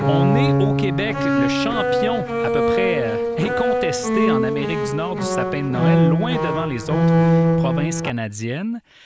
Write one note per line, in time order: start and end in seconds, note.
0.00 1.13 C#3
1.13 1.70 C#4
1.72 2.27 B3
2.27 3.42 A#3
3.46 4.03 B3
4.03 4.60 A3
4.61 5.18 G#3
5.18 5.76 F#3
5.77 6.33 E3
6.33 6.90 D#3
6.90 8.06 E3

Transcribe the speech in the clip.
On est au Québec le champion à peu près euh, incontesté en Amérique du Nord du sapin de Noël, loin devant les autres provinces canadiennes.